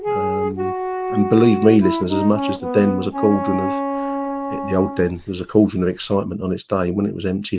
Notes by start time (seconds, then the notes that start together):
0.00 G#4
0.52 F#4
1.78 E4
2.06 D#4
2.32 C#4
2.58 B3
3.09 C#4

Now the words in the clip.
Um, and believe me, listeners, as much as the den was a cauldron of the old den was a cauldron of excitement on its day, when it was empty